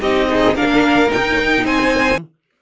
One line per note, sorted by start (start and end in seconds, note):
0.00 0.55 C4
0.00 0.29 D#4
0.00 0.27 G4
0.00 0.56 D#5
0.29 0.54 D#4
0.29 0.56 G#4
0.54 1.09 A#3
0.54 1.07 D4
0.54 1.64 A#4
0.54 1.10 F5
1.07 2.17 D#4
1.07 1.65 G5
1.15 1.64 D#4
1.64 2.18 C4
1.64 2.18 C5
1.64 2.18 G#5